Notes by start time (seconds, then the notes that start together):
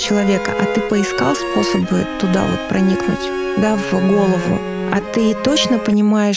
0.00 G#3 G#4 B4 F5
0.90 A#3 F#4 C#5 F#5
1.37 F4 A#5
1.81 C4 D#4 D#5 G#5
2.72 C#4 F4 C#5
3.16 F#4
3.62 C#3 G#4
4.10 F3
4.54 F#3
5.02 G#3 C5 D#5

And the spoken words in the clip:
человека. А ты поискал способы туда вот проникнуть, да, в голову? А ты точно понимаешь,